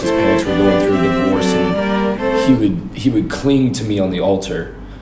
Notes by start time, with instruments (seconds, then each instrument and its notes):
0.00 cello A3, viola E4, violin A4 C5
0.43 cello B3, viola D4, violin G4 D5
0.88 cello C4, viola C4, violin E5
1.31 cello F#3, violin A4 D5
1.73 cello G3, viola A#3, violin A#4
2.17 cello A3, viola C4, violin A4 C5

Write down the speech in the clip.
His parents were going through a divorce, and he would he would cling to me on the altar,